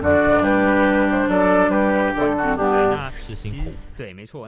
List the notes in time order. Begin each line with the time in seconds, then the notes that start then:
0.00 D3 D4 F#4 D5
0.41 G3 G4 B4
1.11 C5
1.28 F#3 A4 D5
1.68 G3 G4 B4
2.15 D3 A4
2.37 C4 F#4
2.55 G2 B3 D4 G4